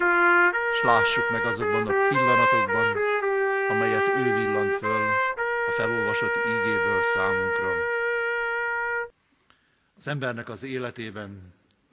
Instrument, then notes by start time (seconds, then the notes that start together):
trumpet
0.00 F4
0.52 A#4
1.60 G#4
1.88 G4
2.14 C5
2.68 A#4
2.95 G#4
3.21 G4
4.82 C5
5.37 A#4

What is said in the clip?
és lássuk meg azokban a pillanatokban, amelyet ő villant föl a felolvasott ígéből számunkra. Az embernek az életében